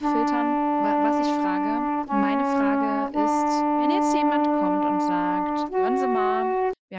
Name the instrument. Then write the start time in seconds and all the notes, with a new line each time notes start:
saxophone
0.00 D4
2.05 C#4
3.10 D4
5.69 F#4